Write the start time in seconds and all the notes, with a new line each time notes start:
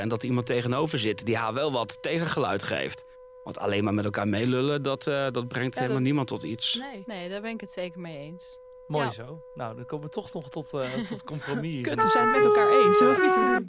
0.00 B4
11.97 A4
12.35 G#4
13.17 F#4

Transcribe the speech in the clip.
En dat er iemand tegenover zit die haar wel wat tegengeluid geeft. Want alleen maar met elkaar meelullen, dat, eh, dat brengt Ja, helemaal dat- niemand tot iets. Nee. Nee, daar ben ik het zeker mee eens. Mooi Ja. zo. Nou, dan komen we toch nog tot, eh tot compromis. Kut, we zijn het met elkaar eens. Dat was niet de bedoeling.